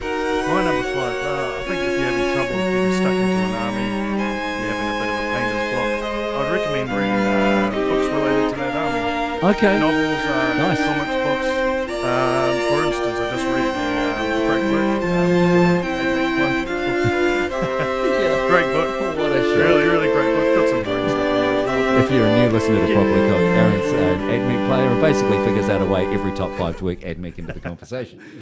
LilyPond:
<<
  \new Staff \with { instrumentName = "violin" } { \time 4/4 \tempo 4 = 72 fis''2 gis''4 ais''4~ | ais''4 gis''2~ gis''16 dis''8.~ | dis''16 f''4 dis''4 f''4 g''8.~ | g''2~ g''16 ais''4~ ais''16 g''8~ |
g''2 a''4 g''4 | f''4 e''2 d''4 | c''4 d''4 e''8 d''8 c''4~ | c''4 b'2. | }
  \new Staff \with { instrumentName = "violin" } { \time 4/4 ais'8 b'8 cis''2.~ | cis''4 c''2.~ | c''16 b'4 g'8 dis'8 ais'4.~ ais'16~ | ais'4~ ais'16 c''4 d''4.~ d''16 |
c''1~ | c''8 b'8 c''2 a'4~ | a'4 g'2 a'4~ | a'4 g'2. | }
  \new Staff \with { instrumentName = "viola" } { \time 4/4 fis'2 f'4 fis'4 | dis'2.~ dis'16 gis'8.~ | gis'16 d'4 dis'8 gis'8 d'4 dis'8.~ | dis'2~ dis'16 f'4.~ f'16 |
e'8 d'8 e'4 f'4 e'4 | f'4 g'2 f'4 | e'4 d'4 c'8 d'8 e'4 | d'1 | }
  \new Staff \with { instrumentName = "cello" } { \time 4/4 dis'4 ais4 cis'4 fis4~ | fis16 g4 gis2~ gis8.~ | gis16 g4 c'4 ais4 dis'8.~ | dis'16 d'4 c'4 ais4.~ ais16 |
c'8 ais8 a8 g8 f4 c'4 | d'4 c'2 d'4 | a4 b4 c'8 b8 a8 g8 | f8 d8 g2. | }
>>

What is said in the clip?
My number five, uh, I think if you're having trouble getting stuck into an army, you're having a bit of a painter's block, I'd recommend reading uh, books related to that army. Okay. Novels, uh, Nice. comics, books. Um, for instance, I just read the um, the Great Work, uh, which is a AdMech one, of course. yeah. great book. What a shock. Really, really great book. Got some marine stuff in there as well. But If you're a new listener to Properly Cooked, Aaron's uh, an AdMech player and basically figures out a way every top five to work AdMech into the conversation.